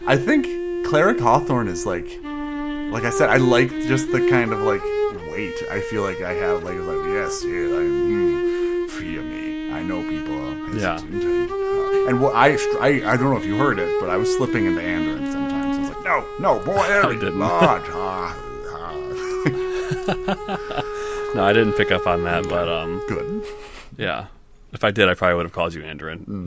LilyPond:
\new Staff \with { instrumentName = "viola" } { \time 4/4 \tempo 4 = 81 f'2. d'4 | g'8 f'8 dis'8 f'8 g'8 gis'8 ais'4~ | ais'8 gis'8 g'4 f'2 | dis'2. f'8 g'8~ |
g'8 gis'4 dis'16 gis'16 dis'8 gis'8 fis'8 e'8 | dis'8 cis'4 gis'2~ gis'8~ | gis'4. fis'2 gis'8~ | gis'1 | }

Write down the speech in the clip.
I think Cleric Hawthorne is like, like I said, I like just the kind of like weight I feel like I have. Like it's like yes, yes, I hmm, fear me. I know people are Yeah. hesitant and. Uh, and what I, I I don't know if you heard it, but I was slipping into Andoran sometimes. I was like, no, no, more airy. didn't. Ah, ah, ah. no, I didn't pick up on that, but um, Good. yeah. If I did, I probably would have called you Andorin, Mm.